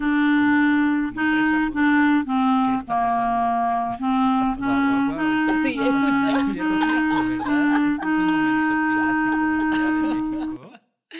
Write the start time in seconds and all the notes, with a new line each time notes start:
0.00 D4
1.14 D#4
1.72 D4
2.24 C4
2.87 A#3
3.98 C4
4.57 C#4
5.14 D#4
5.73 C#4
6.55 D#4
7.44 D4
8.00 D#4